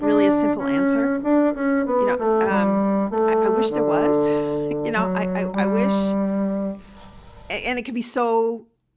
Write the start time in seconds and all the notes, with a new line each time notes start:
0.00 D4
0.57 C#4
1.23 D4
1.54 C#4
1.86 B3
2.18 A3
2.49 G3
3.10 A3
3.69 D3
4.95 F#3
5.53 G3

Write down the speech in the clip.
really a simple answer. You know, um, I, I, wish there was. you know, I, I, wish, and it can be so